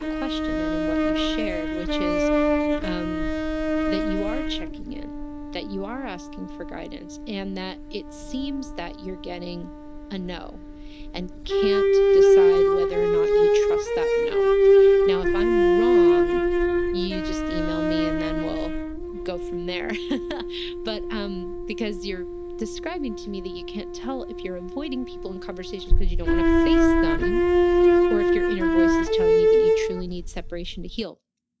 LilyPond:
\new Staff \with { instrumentName = "viola" } { \time 4/4 \tempo 4 = 64 dis'2 d'4 dis'4~ | dis'4 d'2.~ | d'1~ | d'16 g'4. gis'4 ais'8 g'8.~ |
g'16 f'2 dis'4.~ dis'16~ | dis'16 f'2.~ f'8.~ | f'1 | e'4 f'4. e'8 a'4 | }